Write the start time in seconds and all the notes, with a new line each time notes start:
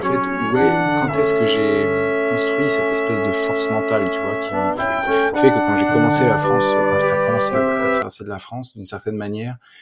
0.00 F#3 C#4 A4 C#5
0.53 E3 D4 F#5
0.84 D3
1.08 A3 C#4 E5
4.51 B3 D4
4.76 C#4 E4 G5
5.05 A3 C#4
5.32 D4 F#5
5.88 D3
6.41 G3 B4 D5
6.99 G4
7.50 C4 C5 E5
7.79 B4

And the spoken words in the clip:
fait est, quand est-ce que j'ai hum, construit cette espèce de force mentale, tu vois, qui me fait, qui fait que quand j'ai commencé la France, quand j'ai commencé à, à, traverser de la France, d'une certaine manière,